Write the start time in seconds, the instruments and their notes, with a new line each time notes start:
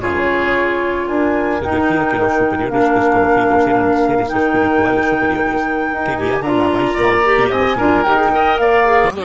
0.00 bassoon C#3, clarinet F4, oboe G#4, flute C#5
1.07 bassoon D4, oboe A#4, flute G#5
1.63 clarinet D#4, bassoon D#4, flute G5
2.15 bassoon D#3
2.69 bassoon A#3, clarinet D4, flute F5
4.27 bassoon D#3, clarinet D#4, flute G5
5.93 bassoon D#4
6.16 clarinet G4, flute G#5
6.41 bassoon D4, clarinet F4, flute A#5
6.94 bassoon A#3, oboe D5
7.23 clarinet G4
7.50 bassoon C4, oboe D#5, flute G#5
7.77 bassoon D4, clarinet F4, oboe A#4
8.03 bassoon D#4, clarinet G4, flute G5
8.16 clarinet G#4
8.31 clarinet A#4, oboe D#5
8.58 bassoon A#3, oboe D5, flute F5
8.84 clarinet G#4